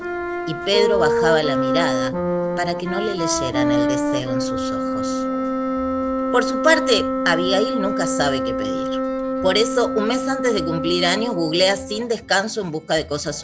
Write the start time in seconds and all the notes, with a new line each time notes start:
0.00 F4
0.72 A#3
1.41 C4
2.11 F3
2.84 F4
3.16 E4
3.52 D4
4.24 C4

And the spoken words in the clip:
Y Pedro bajaba la mirada para que no le leyeran el deseo en sus ojos. Por su parte, Abigail nunca sabe qué pedir. Por eso, un mes antes de cumplir años, googlea sin descanso en busca de cosas